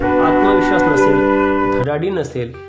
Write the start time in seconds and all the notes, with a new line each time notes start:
0.00 B3 D4 F#4 B4
0.91 G3 B4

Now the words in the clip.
आत्मविश्वास नसेल धडाडी नसेल